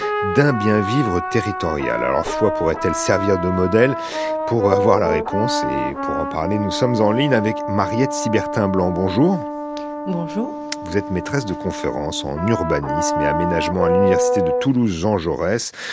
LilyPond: \new Staff \with { instrumentName = "trombone" } { \time 4/4 \tempo 4 = 131 gis'4 fis'2. | e'4 dis'4 e'2~ | e'4 dis'4 b4 a8 d'8~ | d'4 cis'4 d'2~ |
d'1~ | d'1~ | d'2. e'4 | d'2 b2 | }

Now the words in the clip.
d'un bien vivre territorial. Alors Foix pourrait-elle servir de modèle pour avoir la réponse et pour en parler, nous sommes en ligne avec Mariette Sibertin-Blanc. Bonjour. Bonjour. Vous êtes maîtresse de conférences en urbanisme et aménagement à l'université de Toulouse Jean Jaurès.